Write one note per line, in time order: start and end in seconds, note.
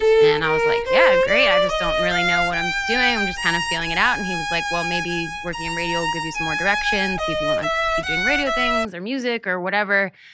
0.00 0.41 A4
0.41 0.84 A#4
0.85 1.27 C5
1.27 1.69 D5
1.69 2.10 D#5
2.10 2.52 F5
2.52 3.36 G5
3.36 3.79 A#5
3.81 5.50 G#5
5.53 6.34 A#5
6.34 7.17 G#5
7.17 7.60 D#5
7.62 8.02 E5
8.02 8.44 F#5
8.45 8.85 E5